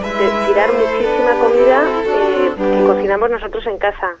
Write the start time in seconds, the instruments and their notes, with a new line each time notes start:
0.00 cello G#3, trombone E4, violin B4 E5
0.49 cello A3
0.55 violin C5
0.76 violin A4
1.03 cello B3, trombone D4, violin B4
1.30 violin G4
1.53 cello C4, trombone E4, violin A4
1.82 violin F#4
1.93 violin E4
2.04 cello D4, trombone D4, violin F#4
2.32 trombone C4
2.55 cello G3, trombone B3, violin D4 G4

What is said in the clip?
de tirar muchísima comida eh, que cocinamos nosotros en casa.